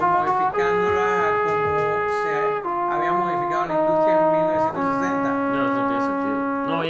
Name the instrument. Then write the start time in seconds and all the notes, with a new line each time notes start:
trombone
0.00 F4
0.25 F#4
0.53 G#4
2.63 F4
3.68 D#4
4.74 C#4